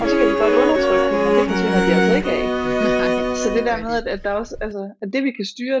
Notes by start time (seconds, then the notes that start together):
0.00 C#4 E4 G#4 C#5
0.38 B3 D#4
0.75 A#3 C#4 F#4
1.09 G#3 G#4
1.47 F#3 A#4 F#5
2.23 B3 F#4 D#5